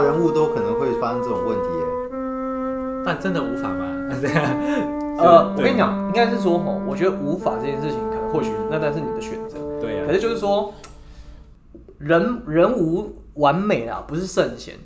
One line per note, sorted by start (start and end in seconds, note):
0.00 1.05 A#3
1.06 2.09 B3
2.09 3.14 C4
3.18 4.23 C#4
4.23 5.28 D4
5.28 7.38 G3
7.38 9.49 A3
9.50 10.55 D3